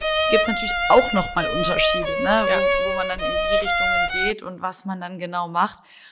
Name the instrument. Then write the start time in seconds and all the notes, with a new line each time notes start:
violin
0.01 D#5
0.45 F5
1.38 D#5
2.04 C#5
3.18 D#5
3.64 F5
4.09 F#5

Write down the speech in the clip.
gibt's natürlich auch nochmal Unterschiede, ne? Ja. wo, wo man dann in die Richtungen geht und was man dann genau macht.